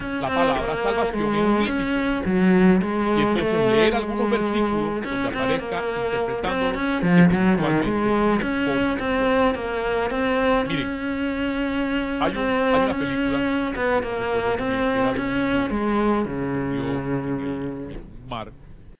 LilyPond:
\new Staff \with { instrumentName = "cello" } { \time 4/4 \tempo 4 = 107 cis'8 c'8 ais4 gis4 cis'4 | fis4 gis4 a4 gis4~ | gis4 cis'8 c'8 ais4. c'8 | cis'8 f8 fis8 dis8 gis4 cis'4 |
c'4 ais4 c'4 cis'4~ | cis'2 c'4 cis'4~ | cis'8 b8 ais4 c'4 cis'4 | gis4 cis2. | }